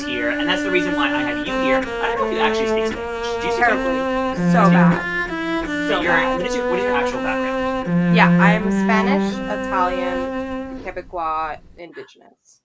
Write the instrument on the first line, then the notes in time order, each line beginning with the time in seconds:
cello
0.00 D4
1.46 C4
1.83 A#3
2.18 A3
2.94 A#3
3.65 C4
4.36 F3
4.94 F4
5.29 E4
5.66 D4
6.04 C4
6.41 B3
7.13 C4
7.86 F3
8.59 G3
9.31 C4